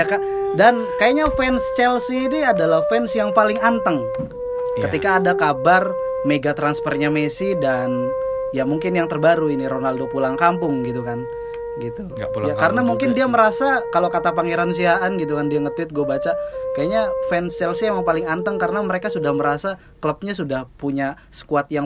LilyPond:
\new Staff \with { instrumentName = "horn" } { \time 4/4 \tempo 4 = 98 g'4 b'4 c''4 b'8 c''8 | d''4 c''2 b'4 | g'4 c''4. ais'4. | c''2 ais'2~ |
ais'2.~ ais'8. c''16~ | c''4.~ c''16 ais'2~ ais'16~ | ais'2 d''4 c''4~ | c''8 ais'4. a'4 ais'4 | }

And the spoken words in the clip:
ya kak. Dan kayaknya fans Chelsea ini adalah fans yang paling anteng. Iya. Ketika ada kabar mega transfernya Messi dan ya mungkin yang terbaru ini Ronaldo pulang kampung gitu kan. Gitu. Nggak pulang ya, karena mungkin dia sih. merasa kalau kata Pangeran Siaan gitu kan dia nge-tweet gue baca kayaknya fans Chelsea emang paling anteng karena mereka sudah merasa klubnya sudah punya skuad yang